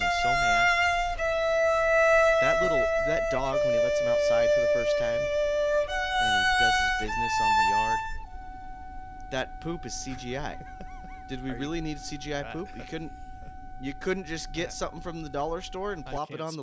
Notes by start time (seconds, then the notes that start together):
0.00 F5
1.18 E5
3.52 D5
5.87 F#5
7.07 A5
8.24 F#5